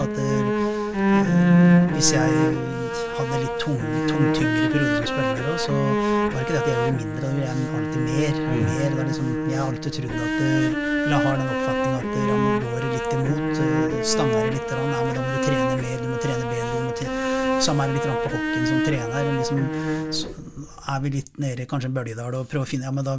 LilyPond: \new Staff \with { instrumentName = "cello" } { \time 4/4 \tempo 4 = 95 gis4. g8 f4 dis4 | ais2 dis4 dis'8 d'8 | c'8 ais8 gis4 ais4 dis4~ | dis1 |
dis'4 d'4 c'4 gis4 | ais4 dis4 a4 ais4 | c'4 ais2 c'4 | ais4 dis'4 ais4 dis4 | }